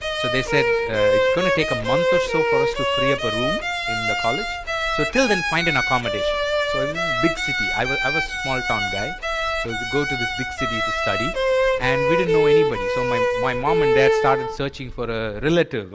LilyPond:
\new Staff \with { instrumentName = "violin" } { \time 4/4 \tempo 4 = 132 dis''4 ais'4 c''4 cis''8 dis''8 | c''4 ais'4 cis''4 dis''4 | f''2~ f''16 e''4 gis''8.~ | gis''16 fis''4 d''2 e''8.~ |
e''16 fis''4 g''4 fis''4.~ fis''16~ | fis''16 e''4 fis''2 e''8.~ | e''4 c''4 b'4 a'4 | b'2 a'2 | }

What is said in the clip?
So they said, uh, it's going to take a month or so for us to free up a room in the college. So till then, find an accommodation. So this is big city. I was, I was a small town guy. So go to this big city to study. And we didn't know anybody. So my, my mom and dad started searching for a relative